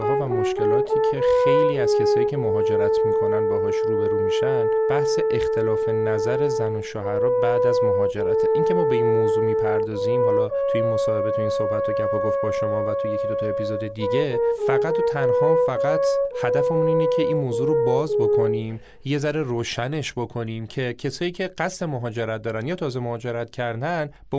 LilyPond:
\new Staff \with { instrumentName = "horn" } { \time 4/4 \tempo 4 = 103 gis'8 fis'8 gis'8 a'8 b'4 gis'4 | a'1~ | a'1 | b'2 a'2~ |
a'4 b'4 cis''2~ | cis''1 | b'8 ais'8 gis'8 ais'8 b'4 cis''4 | b'2 ais'4 gis'4 | }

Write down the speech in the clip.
ها و مشکلاتی که خیلی از کسایی که مهاجرت می‌کنن باهاش روبرو میشن بحث اختلاف نظر زن و شوهرها بعد از مهاجرت اینکه ما به این موضوع می‌پردازیم حالا تو این مصاحبه تو این صحبت و گپ و گفت با شما و تو یکی دو تا اپیزود دیگه فقط و تنها فقط هدفمون اینه که این موضوع رو باز بکنیم یه ذره روشنش بکنیم که کسایی که قصد مهاجرت دارن یا تازه مهاجرت کردن با